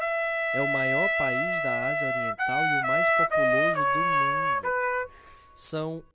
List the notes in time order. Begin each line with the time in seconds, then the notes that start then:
0.00 E5
2.38 F#5
2.83 E5
3.30 D#5
3.74 C#5
4.63 B4